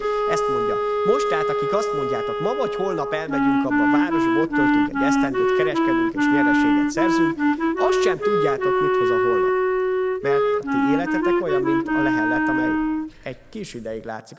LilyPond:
\new Staff \with { instrumentName = "clarinet" } { \time 4/4 \tempo 4 = 147 gis'1~ | gis'1 | cis'4 d'4 e'4 d'4 | cis'4 fis'4 e'4 d'4~ |
d'4 e'4 d'8 e'8 fis'4 | gis'4 fis'2.~ | fis'4 gis'4 cis'4 dis'8 f'8 | fis'8 e'8 dis'2. | }